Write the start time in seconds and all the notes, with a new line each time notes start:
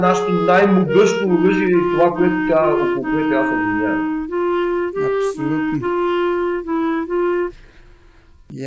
0.00 G#4
0.86 A#4
1.26 D#4
1.70 F4
2.12 D#4
2.59 F4
3.00 D#4
4.28 F4
4.92 G4
5.34 D#4
5.80 F4
6.63 E4
7.06 F4